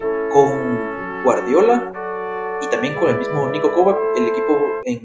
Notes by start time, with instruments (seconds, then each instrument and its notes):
0.00 tuba A3, trombone C#4, horn E4, trumpet A4
0.96 tuba F#3, horn F#4
1.93 trombone F#4, horn A4, trumpet D5
2.89 tuba G#3, trombone E4, horn B4
3.87 tuba A3, horn A4, trumpet C5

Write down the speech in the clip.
con Guardiola y también con el mismo Nico Kovac, el equipo